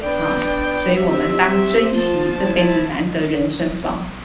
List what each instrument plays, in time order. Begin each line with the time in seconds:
0.00 bassoon B3, viola D4, horn D5, violin G5
0.95 bassoon C4, viola G4, horn C5, violin E5
1.92 bassoon F3, viola F4, violin A5
2.44 viola E4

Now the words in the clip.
啊。所以我们当珍惜这辈子难得人生宝，